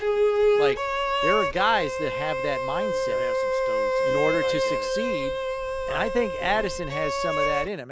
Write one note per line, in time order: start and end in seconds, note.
0.00 0.76 G#4
0.76 1.53 C#5
1.53 6.89 C5
6.89 7.66 C#5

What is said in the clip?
like there are guys that have that mindset have some stones to in order that. To get it. succeed. And I think Addison has some of that in him.